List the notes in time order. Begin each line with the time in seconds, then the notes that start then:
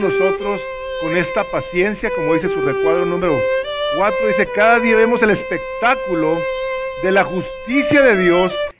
0.00 G4
0.39 C5
2.04 B4
2.42 G4
3.24 C5
3.64 D5
4.04 C5
4.45 B4
5.28 C5
7.70 D5
8.12 E5
8.49 D5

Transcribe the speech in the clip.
nosotros con esta paciencia? Como dice su recuadro número 4, dice, cada día vemos el espectáculo de la justicia de Dios